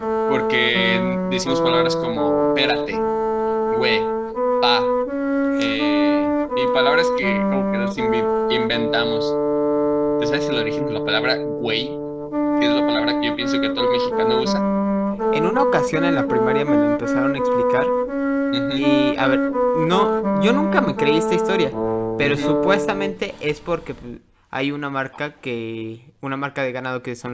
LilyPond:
\new Staff \with { instrumentName = "bassoon" } { \time 4/4 \tempo 4 = 83 a4 fis4 e4 d4 | a2 b4 cis'4 | d'4 b4 g4 a4 | d1~ |
d4 d'4. cis'8 b8 a8 | g4 a8 b8 cis'8 a8 d'8 cis'8 | b4 cis'4 d'8 cis'8 b8 a8 | g4 a4 a,4 d4 | }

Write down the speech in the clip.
porque decimos palabras como pérate, güey, pa, eh, y palabras que como que nos inventamos. ¿Tú sabes el origen de la palabra güey? Que es la palabra que yo pienso que todo el mexicano usa. En una ocasión en la primaria me lo empezaron a explicar y a ver, no, yo nunca me creí esta historia, Pero supuestamente es porque pues, hay una marca que, una marca de ganado que son